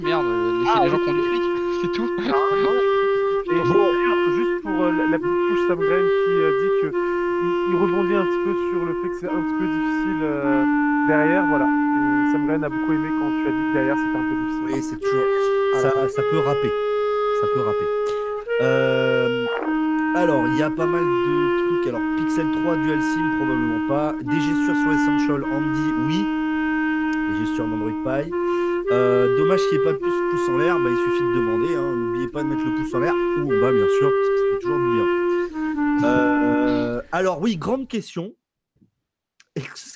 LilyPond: \new Staff \with { instrumentName = "clarinet" } { \time 4/4 \tempo 4 = 52 f'2 g'4 f'4 | dis'8 f'8 g'4 f'2 | dis'4 d'2 dis'4~ | dis'4 g'4 gis'2 |
ais'4 dis'4 f'4 dis'4~ | dis'4 d'4 dis'2~ | dis'8 f'8 g'4 f'2 | dis'8 f'8 g'4 f'8. dis'16 d'4 | }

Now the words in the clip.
merde. Laissez Ah, les gens qui ont du fric, c'est tout. Ah. Et Bon. d'ailleurs, juste pour euh, la, petite touche, Sam Grain qui euh, dit que il, il rebondit un petit peu sur le fait que c'est un petit peu difficile euh, derrière. Voilà, Sam Grain a beaucoup aimé quand tu as dit que derrière c'était un peu difficile. Oui, c'est toujours. Ça peut râper. Ça peut râper. Euh, Alors, il y a pas mal de trucs. Alors, Pixel 3, Dual SIM, probablement pas. Des gestures sur Essential, Andy, oui. Les gestures d'Android Pie. Euh, dommage qu'il n'y ait pas plus pouce en l'air. Bah, il suffit de demander. hein. N'oubliez pas de mettre le pouce en l'air ou en bas, bien sûr, parce que ça fait toujours du bien. Euh, alors, oui, grande question.